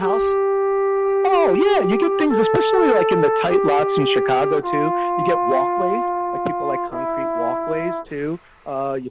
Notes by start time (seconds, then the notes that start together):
0.00 G4
2.30 A4
3.48 G4
4.62 F4
6.91 E4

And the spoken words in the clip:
house. Oh yeah, you get things, especially like in the tight lots in Chicago too. You get walkways, like people like concrete walkways too. Uh, you